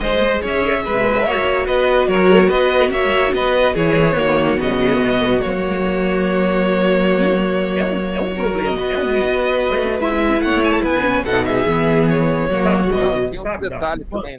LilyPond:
<<
  \new Staff \with { instrumentName = "violin" } { \time 4/4 \tempo 4 = 144 dis''4 e''2. | dis''4 cis''4 dis''4 e''4 | dis''4 cis''2 dis''4~ | dis''4 cis''2.~ |
cis''1~ | cis''8. dis''2.~ dis''16 | e''4 fis''8 gis''16 a''16 gis''4 fis''8 e''8~ | e''4 cis''2 dis''4 | }
  \new Staff \with { instrumentName = "violin" } { \time 4/4 c''4 cis''4 b'4 cis''4 | b'4 ais'4 b'4 cis''4 | b'4 gis'4 fis'2~ | fis'1~ |
fis'1 | ais'4 b'2.~ | b'4 cis''4 b'4 a'8 gis'8~ | gis'2 fis'2 | }
  \new Staff \with { instrumentName = "viola" } { \time 4/4 gis'2. fis'4~ | fis'1~ | fis'4 e'4 ais4 b4~ | b4 ais2.~ |
ais1 | fis'1 | e'2~ e'8 cis'8 dis'4 | b2 ais4 fis4 | }
  \new Staff \with { instrumentName = "cello" } { \time 4/4 gis4 cis'4 gis4 ais4 | b4 fis4 b4 ais4 | b4 e4 dis4 cis4 | b,4 fis2.~ |
fis1~ | fis4 b2~ b16 a8. | gis4 a4 b4 b,4 | e2 fis4 b,4 | }
>>